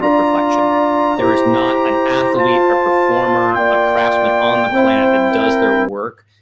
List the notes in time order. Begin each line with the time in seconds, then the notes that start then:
0.00 D4 F4 D5 A#5
1.17 E4 G4 C5
2.35 F4 A5
3.54 A#3 D5 G5
4.71 C4 E4 C5
5.31 A#4